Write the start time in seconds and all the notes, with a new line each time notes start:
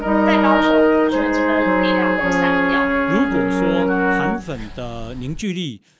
0.00 G3 D#4 A#4 D#5
0.58 D#3
1.10 G#3 G#4 C5
1.64 F#3
2.18 F3 C#4 C#5
2.75 C#3
3.29 F#3 A#4
3.87 F#4